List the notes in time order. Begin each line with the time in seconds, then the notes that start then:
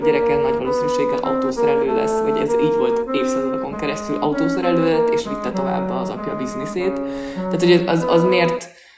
0.00 A#3
0.64 B3
1.22 C4
1.55 A#3
1.86 A3
2.46 A#3
3.05 C4
3.71 G#3
4.30 C#4
4.61 C4
4.91 A#3
5.25 G#3
5.52 F#3
6.15 G#3
6.76 C#3
7.35 F#3
7.98 B3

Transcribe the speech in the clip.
gyereke nagy valószínűséggel autószerelő lesz, vagy ez így volt évszázadokon keresztül autószerelő lett, és vitte tovább az apja bizniszét. Tehát, hogy az, az miért